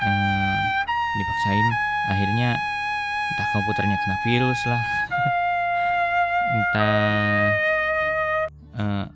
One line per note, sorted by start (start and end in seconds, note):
0.00 0.85 G5
0.87 1.70 A#5
1.70 5.08 G#5
5.10 6.79 F5
6.79 8.48 D#5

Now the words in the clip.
Uh, dipaksain. Akhirnya entah komputernya kena virus lah. Entah uh,